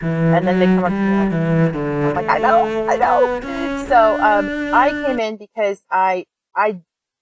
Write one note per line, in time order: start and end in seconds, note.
0.01 0.42 E3
0.42 0.85 F#3
0.88 1.31 G3
1.31 1.73 E3
1.73 2.15 D3
2.15 3.02 A3
3.04 3.42 B3
3.42 3.85 C#4
3.89 5.18 D4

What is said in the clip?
And then they come up to me like, I'm like, I know, I know. So, um, I came in because I, I,